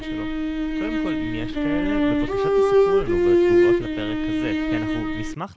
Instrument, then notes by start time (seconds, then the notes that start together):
viola
0.00 D#4
1.54 D4
2.28 G4
3.07 F4
3.81 D#4